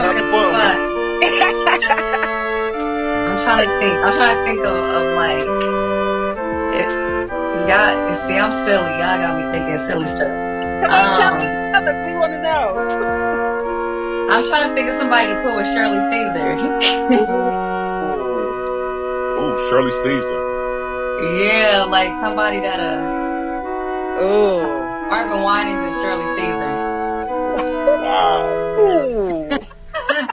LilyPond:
<<
  \new Staff \with { instrumentName = "flute" } { \time 4/4 \tempo 4 = 66 d''2 e''4 f''4 | g''4 e''4 d''4 c''4 | d''4 e''2 f''4~ | f''2 cis''2 |
dis''4 f''4 fis''2 | dis''1 | fis''2. gis''4~ | gis''4 fis''4. e''4. | }
  \new Staff \with { instrumentName = "oboe" } { \time 4/4 a'4 d''4 cis''4 d''4~ | d''4 c''4 b'4 a'4 | g'2. a'4~ | a'2 f'4 ais'4 |
gis'2 fis'4 ais'4 | b'1~ | b'1 | cis''2 b'2 | }
  \new Staff \with { instrumentName = "clarinet" } { \time 4/4 f'2 a'2 | g'2. e'8 f'8 | e'8 d'8 c'2.~ | c'2 ais4 f'4 |
dis'4 cis'2 fis'4~ | fis'1 | dis'4 e'4 fis'4 e'4~ | e'2 dis'4 gis'4 | }
  \new Staff \with { instrumentName = "bassoon" } { \time 4/4 d'4 ais4 a4 d'4 | b4 c'4 g4 a4 | b4 c'4 c4 f4~ | f2 ais2 |
c'4 cis'4 ais4 fis4 | b1~ | b4 cis'4 dis'4 e'8 dis'8 | cis'8 b8 a4 b4 e4 | }
>>